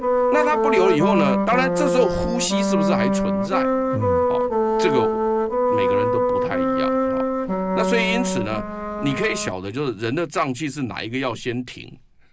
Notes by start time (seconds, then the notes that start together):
0.00 B3
0.50 A3
0.97 G3
1.50 F3
2.48 G3
3.50 C4
3.99 B3
4.49 A3
5.49 B3
6.50 C4
7.47 F#3
8.51 G#3